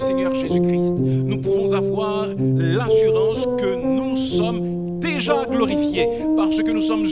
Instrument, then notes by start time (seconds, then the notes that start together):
tuba
0.00 C4
0.49 F3
0.96 C3
1.43 G3
2.37 C3
2.85 A3
3.34 B3
3.82 C4
4.31 F3
5.26 A#3
5.48 C4
5.69 D4
5.96 A#3
6.19 D#4